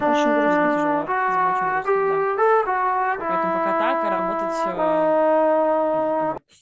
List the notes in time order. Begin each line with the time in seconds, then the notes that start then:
0.00 D4
1.06 F#4
1.85 G4
2.37 A4
2.65 F#4
3.19 E4
4.76 D#4